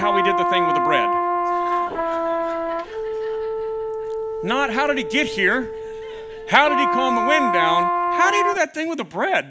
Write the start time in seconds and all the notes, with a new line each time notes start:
0.00 F4
1.94 E4
2.86 A4
6.65 F4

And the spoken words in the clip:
how he did the thing with the bread. Not how did he get here? How did he calm the wind down? How did he do that thing with the bread?